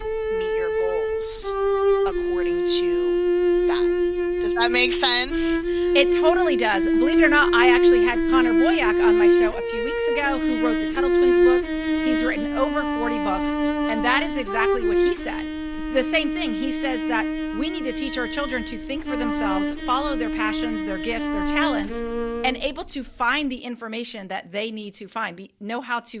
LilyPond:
\new Staff \with { instrumentName = "viola" } { \time 4/4 \tempo 4 = 85 a'2 g'4 f'4~ | f'2.~ f'8 e'8 | f'4. e'4 f'4 e'8~ | e'8 f'4 ais'4 dis'4 f'8~ |
f'8 dis'4 d'2~ d'8~ | d'8 g'8 f'8 dis'2~ dis'8~ | dis'2. d'4 | dis'2 d'4 ais4 | }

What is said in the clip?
meet your goals according to that. Does that make sense? It totally does. Believe it or not, I actually had Connor Boyack on my show a few weeks ago who wrote the Tuttle Twins books. He's written over 40 books, and that is exactly what he said. The same thing. He says that we need to teach our children to think for themselves, follow their passions, their gifts, their talents, and able to find the information that they need to find, be, know how to